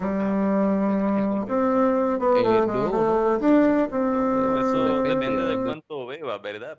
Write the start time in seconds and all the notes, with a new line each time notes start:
0.00 G3
1.47 C4
2.19 B3
2.43 A3
2.66 G#3
2.90 A3
3.39 D4
3.90 C4